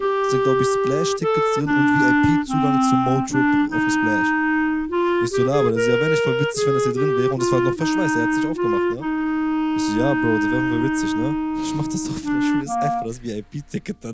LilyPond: \new Staff \with { instrumentName = "clarinet" } { \time 4/4 \tempo 4 = 147 g'2. a'4 | d'2 c'2 | d'4 dis'2. | f'4 g'8 gis'8 ais'2 |
gis'4 g'4 f'4 dis'4~ | dis'4 f'4 dis'2~ | dis'1~ | dis'2 d'4 ais4 | }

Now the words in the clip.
sind, glaube ich, Splash-Tickets drin und VIP-Zugang zum Motrip auf dem Splash. Ich so, laber, der so, ja, wäre nicht voll witzig, wenn das hier drin wäre und das war noch verschweißt, er hat's nicht aufgemacht, ne? Ich so, ja, Bro, das wäre voll witzig, ne? Ich mach das auf in der Schule, ist einfach das VIP-Ticket da